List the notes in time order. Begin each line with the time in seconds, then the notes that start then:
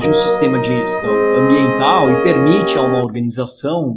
0.00 F#3 A#3 A#4 D#5
0.52 D#4
1.01 G#3 C4 G#4
2.01 A#3 C#4
2.54 G4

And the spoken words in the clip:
de um sistema de gestão ambiental e permite a uma organização